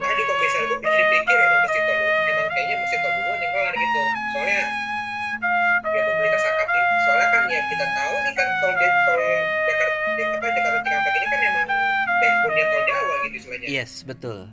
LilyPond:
\new Staff \with { instrumentName = "trumpet" } { \time 4/4 \tempo 4 = 144 cis''2 dis''4 f''4 | dis''2 f''2~ | f''4 ais''4 gis''2~ | gis''4 f''4 dis''2 |
f''2 gis''2 | fis''4 f''4 dis''2~ | dis''4 f''4 g''4 gis''4 | g''4 f''4 dis''4 cis''4 | }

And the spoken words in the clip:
tadi kalau misal gue pikir-pikir emang mesti tol emang kayaknya mesti tol duluan yang kelar gitu soalnya ya mobilitas akap ini soalnya kan ya kita tahu nih kan tol tol Jakarta apa Jakarta Cikampek ini kan emang backbone-nya tol Jawa gitu istilahnya Yes, betul,